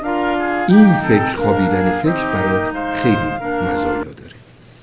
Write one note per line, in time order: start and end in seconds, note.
0.00 0.67 D4
0.00 0.71 F4
0.00 0.37 A#4
0.00 0.69 F5
0.38 0.71 G#4
0.67 1.02 A#3
0.67 1.35 D#4
0.67 1.02 G4
0.67 1.36 G5
1.02 1.36 C4
1.02 1.35 A4
1.35 2.02 A#3
1.35 2.03 D4
1.35 1.69 A#4
1.35 2.04 F5
1.69 2.03 G#4
2.02 2.36 C4
2.02 3.37 D#4
2.02 2.73 G4
2.02 2.71 D#5
2.37 2.71 A#3
2.72 3.39 G#3
2.72 3.39 C5
2.72 4.03 F5
3.39 4.03 A#3
3.39 4.03 D4
3.39 3.73 A#4
3.73 4.03 F4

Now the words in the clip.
این فکر خوابیدن فکر برات خیلی مزایا داره.